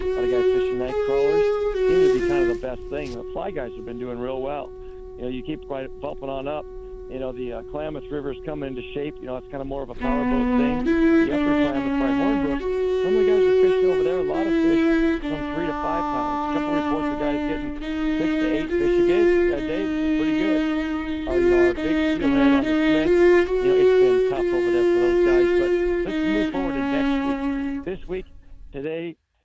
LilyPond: \new Staff \with { instrumentName = "viola" } { \time 4/4 \tempo 4 = 69 fis'4 gis'4 fis'8 f'8 fis'4~ | fis'1~ | fis'2.~ fis'8 b8~ | b8 e'8 d'8 cis'4 fis'4.~ |
fis'8 e'4 d'2~ d'8~ | d'8 dis'4 f'4 dis'4.~ | dis'8 f'8 dis'8 cis'8 dis'8 f'8 fis'4 | f'2 dis'8 cis'4. | }